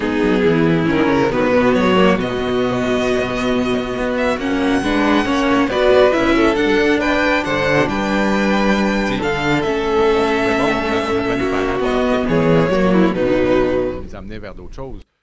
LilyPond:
<<
  \new Staff \with { instrumentName = "violin" } { \time 4/4 \tempo 4 = 137 gis'2 ais'4 b'4 | cis''4 dis''2.~ | dis''4. e''8 fis''2~ | fis''4 d''4 e''4 fis''4 |
g''4 fis''4 g''2~ | g''4 f''4 e''2~ | e''2. dis''4 | cis''2 b'2 | }
  \new Staff \with { instrumentName = "violin" } { \time 4/4 dis'4 e'2 fis'4~ | fis'1~ | fis'2. b'4 | cis''4 b'4. a'4. |
b'4 c''4 b'2~ | b'4 a'2.~ | a'2 fis'2 | gis'4 fis'8 e'8 dis'2 | }
  \new Staff \with { instrumentName = "viola" } { \time 4/4 b2 cis'4 b4~ | b8 ais8 b2.~ | b2 cis'4 d'4 | cis'4 fis'4 e'4 d'4~ |
d'1~ | d'2 cis'2~ | cis'2. b4~ | b4 ais4 fis2 | }
  \new Staff \with { instrumentName = "cello" } { \time 4/4 gis8 fis8 e4 dis8 cis8 dis8 b,8 | fis4 b,2.~ | b,4 b4 ais4 gis4 | ais4 b4 cis'4 d'4~ |
d'4 d4 g2~ | g4 d4 a2~ | a2 ais4 b4 | e4 fis4 b,2 | }
>>